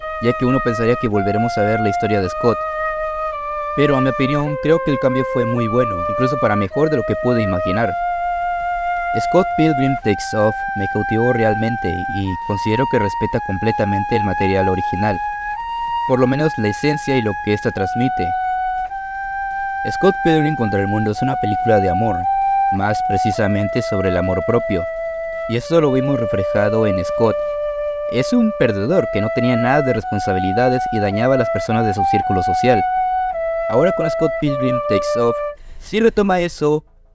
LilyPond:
\new Staff \with { instrumentName = "flute" } { \time 4/4 \tempo 4 = 54 dis''4 f''4 dis''4 d''4 | c''4 d''4 dis''4 f''4~ | f''4 g''2 ais''4 | gis''2 ais''8 gis''4. |
fis''4 g''2 fis''4 | g''8 fis''8 e''2 d''4~ | d''2 e''4 fis''4 | e''8 fis''16 g''16 fis''4 e''4 d''4 | }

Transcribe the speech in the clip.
ya que uno pensaría que volveremos a ver la historia de Scott, pero a mi opinión creo que el cambio fue muy bueno, incluso para mejor de lo que pude imaginar. Scott Pilgrim Takes Off me cautivó realmente y considero que respeta completamente el material original, por lo menos la esencia y lo que ésta transmite. Scott Pilgrim contra el mundo es una película de amor, más precisamente sobre el amor propio, y esto lo vimos reflejado en Scott. Es un perdedor que no tenía nada de responsabilidades y dañaba a las personas de su círculo social, Ahora con Scott Pilgrim Takes Off, sí retoma eso,